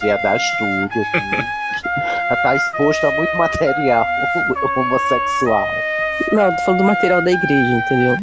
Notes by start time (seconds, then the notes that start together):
0.00 F5
0.90 G#5
1.83 F5
2.73 D#5
3.66 F5
4.55 C#5
5.45 D#5
6.37 F5
7.31 G5